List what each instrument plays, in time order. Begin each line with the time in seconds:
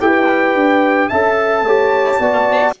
0.00 tuba E4, trombone G4, horn B4, trumpet G5
0.54 tuba D4
1.08 tuba C#4, trombone A4, horn E5, trumpet A5
1.62 tuba A3, trombone G4, horn C#5
2.19 tuba B3, trombone F#4, horn D5